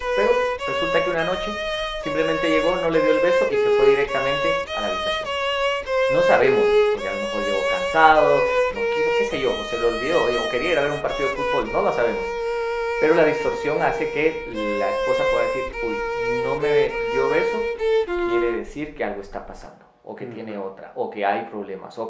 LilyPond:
\new Staff \with { instrumentName = "violin" } { \time 4/4 \tempo 4 = 103 b'4 cis''4 dis''4. cis''8~ | cis''4 c''4 gis'4 cis''4 | dis''4 cis''4 c''4 gis'4 | cis''2 b'4 ais'4 |
dis''2. cis''8 b'8 | ais'1~ | ais'4 c''2 ais'4~ | ais'8 a'8 ais'4. a'8 f'4 | }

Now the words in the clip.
Pero resulta que una noche simplemente llegó, no le dio el beso y se fue directamente a la habitación. No sabemos, porque a lo mejor llegó cansado, no quiso, qué sé yo, o se le olvidó, o quería ir a ver un partido de fútbol, no lo sabemos. Pero la distorsión hace que la esposa pueda decir, uy, no me dio beso, quiere decir que algo está pasando, o que tiene otra, o que hay problemas, o